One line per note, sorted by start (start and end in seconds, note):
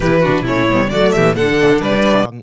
0.00 0.43 E3
0.00 0.23 E4
0.00 0.20 G4
0.00 0.45 B4
0.20 0.45 D4
0.20 0.42 F#4
0.42 0.69 A3
0.42 0.69 C#4
0.42 0.88 E4
0.42 0.89 C#5
0.69 0.93 G3
0.69 0.91 B3
0.89 1.15 F#3
0.89 1.36 A3
0.89 1.13 F#4
0.89 1.12 D5
1.12 1.35 E3
1.12 1.36 G4
1.12 1.34 E5
1.35 1.80 D3
1.35 2.26 D4
1.35 1.81 A4
1.35 1.81 F#5
1.80 2.26 G3
1.80 2.26 B4
1.80 2.26 D5